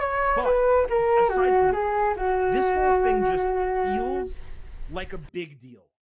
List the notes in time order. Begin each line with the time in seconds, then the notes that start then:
0.00 C#5
0.44 B4
0.89 A#4
1.29 F#4
1.72 G#4
2.16 F#4